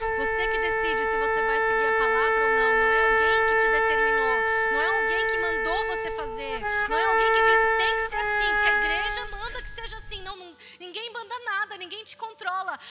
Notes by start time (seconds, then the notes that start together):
0.00 A4
6.61 G#4
6.89 A4
8.11 G#4